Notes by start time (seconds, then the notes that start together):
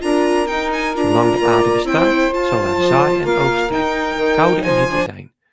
0.00 D4 F4 A#4 A#5
0.46 D#4 G5
0.72 G#5
0.95 D4 F4 A#5
1.39 A#3 D5
1.83 C4 E4 C5 G5
2.31 F4 A5
2.77 F3
3.23 A#3 A#4 F5
3.69 D#4 G5
4.17 D#3
4.62 F3 C5 G#5
4.90 D4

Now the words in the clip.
Zolang de aarde bestaat, zal er zaai- en oogsttijd, koude en hitte zijn,